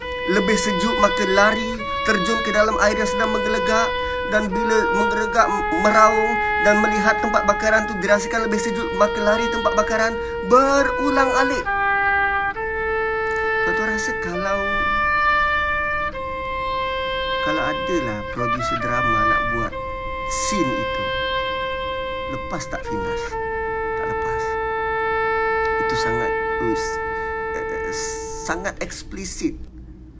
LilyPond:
\new Staff \with { instrumentName = "oboe" } { \time 4/4 \tempo 4 = 67 b'2 cis''4 b'4~ | b'4 ais'4 gis'2~ | gis'4 ais'2. | b'4 g'4 a'2 |
d''2 c''2~ | c''8 d''16 e''16 d''4 c''2~ | c''4. ais'8 a'2~ | a'1 | }